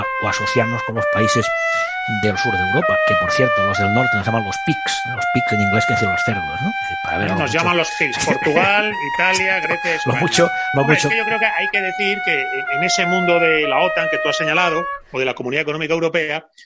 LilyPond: \new Staff \with { instrumentName = "trumpet" } { \time 4/4 \tempo 4 = 128 c''2 d''4 e''4 | fis''4 g''4 dis''4 d''4 | f''4 g''2 f''4~ | f''4. g''2 gis''8~ |
gis''2. ais''4 | gis''2 fis''4 gis''4~ | gis''4 fis''2 f''4~ | f''4 dis''2 cis''4 | }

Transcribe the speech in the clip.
o asociarnos con los países del sur de Europa, que por cierto, los del norte nos llaman los PICs, ¿no? los PICs en inglés que decir los cerdos, ¿no? Para ver lo Nos mucho- llaman los PIGs, Portugal, Italia, Grecia, lo España. mucho, lo Hombre, mucho es que yo creo que hay que decir que en, en ese mundo de la OTAN que tú has señalado, o de la Comunidad Económica Europea,